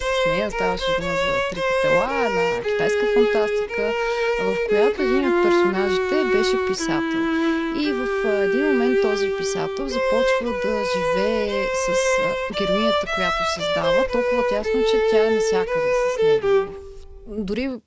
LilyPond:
\new Staff \with { instrumentName = "violin" } { \time 4/4 \tempo 4 = 115 c''4 ais'8 c''8 cis''4 c''4 | ais'4 gis'2 ais'4~ | ais'4 gis'8 fis'8 f'4 fis'4~ | fis'4 e'2 g'4~ |
g'2. c''4 | b'2 c''2 | d''4 e''4 d''8 c''8 b'4 | a'2 b'4 a'8 g'8 | }